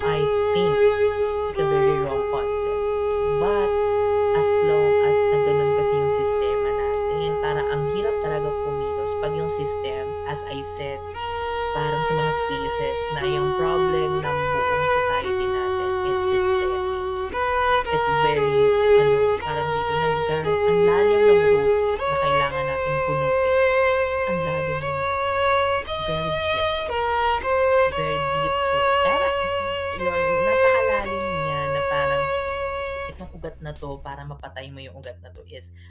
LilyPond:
\new Staff \with { instrumentName = "violin" } { \time 4/4 \tempo 4 = 58 gis'4. g'8 gis'2~ | gis'1~ | gis'2~ gis'8. ais'4~ ais'16~ | ais'8. fis'4 b'4 fis'4~ fis'16~ |
fis'8. b'8 ais'8 gis'4 ais'4 gis'16~ | gis'4~ gis'16 cis''8 c''2~ c''16 | cis''4 dis''4 ais'8 c''8 cis''4~ | cis''4 c''4 cis''2 | }